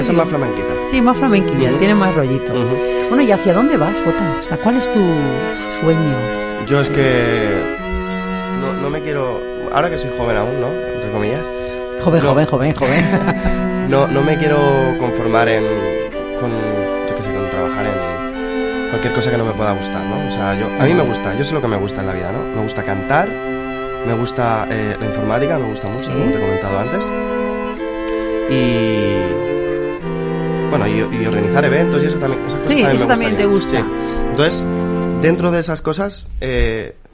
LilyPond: <<
  \new Staff \with { instrumentName = "violin" } { \time 4/4 \tempo 4 = 54 b'4. cis''8 dis''4 e''4 | fis''2 e''2 | dis''2.~ dis''8 e''8~ | e''8 g''4 c''4 d''4 e''8~ |
e''8 fis''4 g''2 e''8~ | e''2~ e''8 d''8 e''4~ | e''4 c''2 ais'4 | a'4 g'2 f'4 | }
  \new Staff \with { instrumentName = "violin" } { \time 4/4 fis'4 gis'8 ais'8 b'4. ais'8 | b'4 c''4 gis'4 ais'4 | b'1~ | b'4. a'4 g'4.~ |
g'8 a'4 b'2 g'8~ | g'2.~ g'8 a'8 | b'4 a'2 g'4 | f'2 e'4 c'4 | }
  \new Staff \with { instrumentName = "viola" } { \time 4/4 dis'4 e'4 fis'4 e'4 | dis'2 e'4 fis'4~ | fis'2.~ fis'8 b8~ | b8 e'2 d'4 c'8~ |
c'4. d'2 c'8~ | c'1 | b4 e'4 f'4 c'4~ | c'4 d'4 c'8 ais8 a4 | }
  \new Staff \with { instrumentName = "cello" } { \time 4/4 b4 e4 b4 cis'4 | b8 a8 gis4 cis'4 fis4 | b2.~ b8 g8 | fis8 e4 a4 b4 c'8~ |
c'8 a4 g2 c8~ | c2 c'2 | gis4 a4 d4 e4 | f4 ais,4 c4 f,4 | }
>>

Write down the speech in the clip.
Esa es más flamenquita. Sí, más flamenquilla, tiene más rollito. Bueno, ¿y hacia dónde vas, Jota? O sea, ¿cuál es tu sueño? Yo es que no, no me quiero... Ahora que soy joven aún, ¿no? Entre comillas. Joven, No. joven, joven, joven. no, no me quiero conformar en, con, yo qué sé, con trabajar en cualquier cosa que no me pueda gustar, ¿no? O sea, yo, a mí me gusta, yo sé lo que me gusta en la vida, ¿no? Me gusta cantar, me gusta eh, la informática, me gusta mucho, Sí. como te he comentado antes. Y, bueno, y, y organizar eventos y eso también, esas cosas Sí, también eso me también te gusta. Sí. Entonces, dentro de esas cosas, eh,